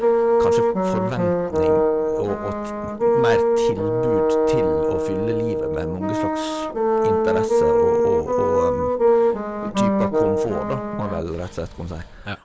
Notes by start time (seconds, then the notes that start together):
0.00 A#3
0.74 F#3
1.16 F3
1.50 D#3
2.25 G#3
2.98 A#3
3.76 D#3
5.99 D#4
6.73 A3
7.48 A#3
8.25 B3
8.98 A#3
9.33 G#3
9.74 G3
10.10 D#3
10.48 G#3